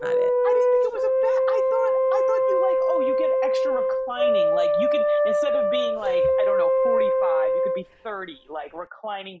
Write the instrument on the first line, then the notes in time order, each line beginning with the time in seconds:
horn
0.00 B4
0.94 C5
4.16 D5
6.03 C5